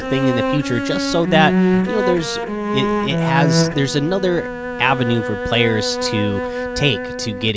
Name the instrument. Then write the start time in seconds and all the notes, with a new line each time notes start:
cello
0.00 C4
0.60 C#4
1.24 F#3
1.85 B3
2.17 A#3
2.47 G#3
3.09 E3
3.72 B3